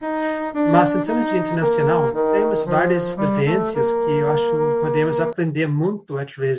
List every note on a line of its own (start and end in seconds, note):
0.01 0.54 D#4
0.54 1.06 D4
1.06 1.59 D#4
1.60 2.13 A#3
2.13 2.65 D#3
2.65 3.16 F3
3.16 3.42 G3
3.46 3.72 A3
3.73 5.33 A#3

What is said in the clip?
mas em termos de internacional, temos várias vivências que eu acho podemos aprender muito através